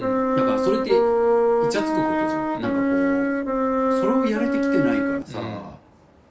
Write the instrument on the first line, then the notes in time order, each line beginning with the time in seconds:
bassoon
0.00 C4
0.88 A#3
1.73 D#4
2.61 C#4
3.45 C4
4.34 C#4